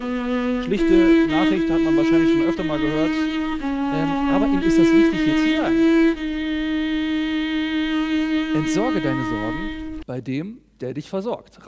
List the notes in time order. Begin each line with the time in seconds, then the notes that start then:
0.00 B3
0.78 E4
1.28 D#4
1.54 E4
2.56 D#4
3.60 C#4
4.61 E4
5.12 D#4
5.65 E4
6.15 D#4